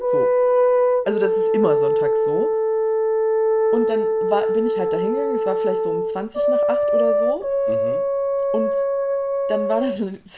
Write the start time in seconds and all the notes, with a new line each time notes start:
0.00 B4
1.05 A4
6.34 D5
7.41 C#5